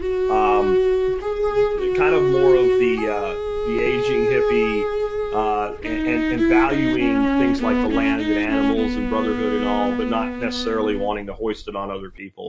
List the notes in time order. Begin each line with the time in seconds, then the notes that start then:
0.00 F#4
1.21 G#4
1.78 F#4
2.97 G#4
5.84 D#4
6.38 E4
6.70 D#4
6.98 C#4
7.60 B3
7.91 C#4
8.18 D#4
8.48 C#4
8.76 B3